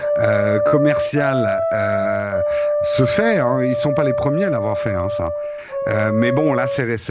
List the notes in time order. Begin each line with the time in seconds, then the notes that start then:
0.00 D5
1.15 E5
2.29 D5
5.69 C#5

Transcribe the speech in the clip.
euh, commercial, euh, se fait. Hein. Ils sont pas les premiers à l'avoir fait, hein, ça. Euh, mais bon, là, c'est